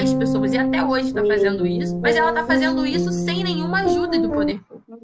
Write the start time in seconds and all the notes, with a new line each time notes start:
0.00 C4
1.14 G#3
1.36 G3
1.58 F3
2.02 A#3
2.47 C4
2.92 F3
3.84 F4
4.07 E4
4.30 D4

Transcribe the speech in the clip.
as pessoas, e até hoje está fazendo isso, mas ela está fazendo isso sem nenhuma ajuda do poder público.